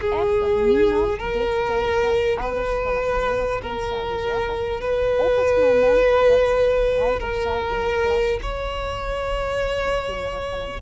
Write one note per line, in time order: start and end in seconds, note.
0.00 1.18 G#4
1.18 2.38 A#4
2.41 3.61 B4
3.62 4.80 A#4
4.80 7.19 B4
7.19 8.39 A#4
8.42 10.79 C#5